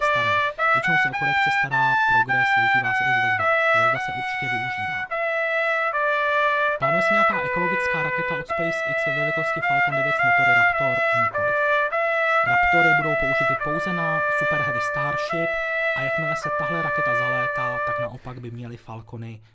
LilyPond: \new Staff \with { instrumentName = "trumpet" } { \time 4/4 \tempo 4 = 106 d''4 e''8 fis''8 g''4 a''4 | g''4 fis''4 e''4 fis''4~ | fis''4 e''4. d''4. | e''4 b'2 e''4~ |
e''4 f''8 e''8 f''4 e''4 | d''4 e''4 f''4 e''4 | d''2. e''4~ | e''4 d''2. | }